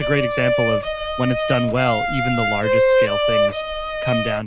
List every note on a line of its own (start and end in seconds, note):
0.00 0.83 D5
0.83 1.71 D#5
1.76 2.62 F5
2.62 3.06 C5
3.06 3.51 D5
3.52 4.40 D#5